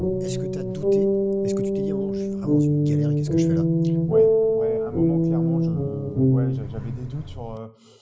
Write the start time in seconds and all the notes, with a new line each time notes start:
0.00 F#3
0.81 G3
2.44 D3
3.29 E3
4.09 A3
4.94 E3
5.74 C#3
6.16 C3